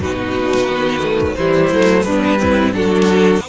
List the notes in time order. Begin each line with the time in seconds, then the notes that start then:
0.00 B2 D#4 F#4 B4
0.66 D#3 B3
0.99 A3
1.35 E3 G3 E4 C5
1.71 F#3 A3
2.03 G3 B3 D4 B4
2.39 C4 E4
2.72 F#3 D4 F#4 A4